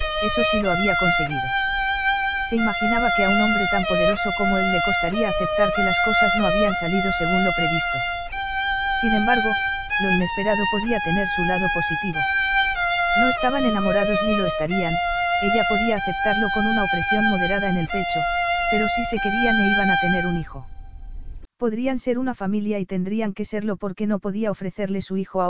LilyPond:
\new Staff \with { instrumentName = "violin" } { \time 4/4 \tempo 4 = 94 dis''4 f''4 g''2 | f''2 dis''8 f''4. | dis''4 f''4 dis''8 f''4.~ | f''4 g''2~ g''8 gis''8 |
ais''4 gis''2 g''4 | f''4 dis''2 f''4~ | f''4 g''2. | f''2 g''2 | }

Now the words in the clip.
eso sí lo había conseguido. Se imaginaba que a un hombre tan poderoso como él le costaría aceptar que las cosas no habían salido según lo previsto. Sin embargo, lo inesperado podía tener su lado positivo. No estaban enamorados ni lo estarían, ella podía aceptarlo con una opresión moderada en el pecho, pero sí se querían e iban a tener un hijo. Podrían ser una familia y tendrían que serlo porque no podía ofrecerle su hijo a